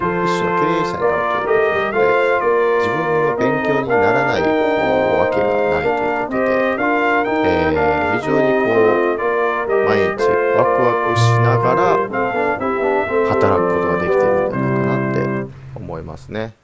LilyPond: <<
  \new Staff \with { instrumentName = "trumpet" } { \time 4/4 \tempo 4 = 124 c''2 d''4 dis''4 | f''4 d''2 dis''4 | f''4 g''2 f''4~ | f''4 dis''4 f''4 g''4 |
f''4 dis''2 d''4 | dis''4 c''4 d''2 | c''4 f''4 e''2 | d''2 c''2 | }
  \new Staff \with { instrumentName = "horn" } { \time 4/4 a'2 ais'2 | c''4 ais'2~ ais'8 a'8 | ais'2 c''2 | ais'4 c''4 ais'2~ |
ais'8 gis'8 g'4 f'4 ais'4~ | ais'4 c''4. ais'16 a'16 ais'4~ | ais'4 a'4 g'4 a'4~ | a'4 g'8 f'8 e'2 | }
  \new Staff \with { instrumentName = "trombone" } { \time 4/4 f'2. g'4 | f'2. dis'4 | d'4 dis'2. | d'4 g'4 f'4 dis'4 |
d'4 dis'4 c'4 f'4 | g'4 f'2.~ | f'4 c'8 d'8 e'8 d'8 c'4~ | c'4 b4 g2 | }
  \new Staff \with { instrumentName = "tuba" } { \time 4/4 f2 ais4 a8 g8 | a4 ais2 c'4 | ais4 dis'8 d'8 c'8 ais8 gis4 | ais4 c'4 d'4 dis'4 |
ais4 c'4 a4 ais4 | g4 a4 ais4 ais,4 | f8 g8 a8 b8 c'8 b8 a8 g8 | f4 g4 c2 | }
>>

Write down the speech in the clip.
一種の経営者に会うということなので自分の勉強にならないこうわけがないということで、えー、非常にこう毎日ワクワクしながら働くことができているんじゃないかなって思いますね。